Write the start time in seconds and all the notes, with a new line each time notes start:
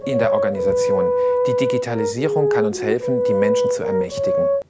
0.00 C#5
0.53 B4
1.88 A#4
2.17 G#4
2.71 F#4
3.00 B4
3.81 A#4
4.08 C#5